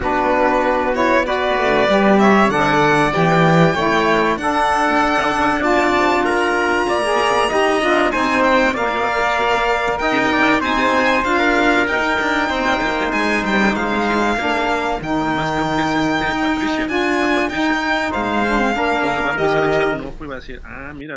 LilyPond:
<<
  \new Staff \with { instrumentName = "violin" } { \time 4/4 \tempo 4 = 96 b'4. cis''8 d''4. e''8 | fis''4 g''2 fis''4~ | fis''4 a''4 ais''2~ | ais''4 gis''8 g''8 f''2 |
g''4 gis''4 f''4 g''4~ | g''4 gis''8 g''8 f''2 | g''2. gis''4 | g''4 f''2 dis''4 | }
  \new Staff \with { instrumentName = "trumpet" } { \time 4/4 fis'2 b'4. cis''8 | d''2 cis''4 a'4~ | a'4 d''4 ais'4 d''4 | dis''4 c''4 d''2 |
dis''8 d''8 c''4~ c''16 ais'4.~ ais'16 | c''2. ais'4~ | ais'1~ | ais'4 c''4 ais'2 | }
  \new Staff \with { instrumentName = "saxophone" } { \time 4/4 d'4. e'8 fis'4 g'4 | a'4 g'4 e'4 d'4~ | d'4 f'2~ f'16 gis'8. | g'8 f'8 dis'4 ais'2~ |
ais'4 dis'4 f'4 dis'4~ | dis'2. d'4 | dis'2. f'4 | dis'4. d'16 c'16 d'4 g'4 | }
  \new Staff \with { instrumentName = "cello" } { \time 4/4 b2~ b8 a8 g4 | d4 e4 a4 d'4~ | d'2. ais4 | dis'8 d'8 c'4 ais2 |
dis'4 c'4 d'4 dis'8 d'8 | c'8 ais8 gis8 g8 gis4 ais4 | dis2 dis'4 d'4 | dis'4 gis4 ais4 dis4 | }
>>